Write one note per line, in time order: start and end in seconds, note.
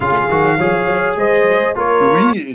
0.00 0.27 C#3
0.00 0.29 F4
0.00 0.57 G#4
0.00 1.16 F5
0.29 0.58 D#3
0.29 0.59 F#4
0.57 0.86 F3
0.57 1.75 G#4
0.57 1.16 C#5
0.86 1.15 F#3
1.15 1.74 G#3
1.15 1.75 C5
1.15 1.76 D#5
1.75 2.33 A#3
1.75 2.33 F4
1.75 2.33 A#4
1.75 2.33 C#5